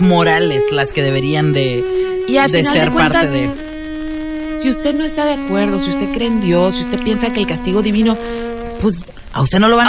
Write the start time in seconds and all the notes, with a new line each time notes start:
0.00 G#4
0.93 F#4
2.68 B3
3.11 C#4
3.56 D#4
5.33 C#4
6.20 B3
7.99 A#3